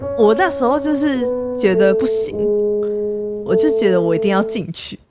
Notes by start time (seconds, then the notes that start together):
0.00 C#4
1.14 B3
1.70 A3
2.31 G#3
3.46 A3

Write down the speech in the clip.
我那时候就是觉得不行，我就觉得我一定要进去。